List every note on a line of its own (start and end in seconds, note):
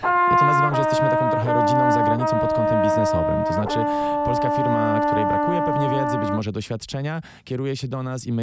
0.04 0.72 F4
0.72 1.45 D#4
1.46 2.19 D4
2.19 3.65 D#4
3.67 6.41 D4